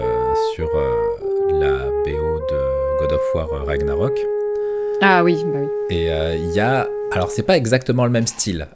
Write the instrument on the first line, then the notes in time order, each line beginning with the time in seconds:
horn
0.00 A4
0.58 A#4
1.20 G4
1.79 G#4
2.09 A#4
2.39 C5
3.45 A#4
3.59 G#4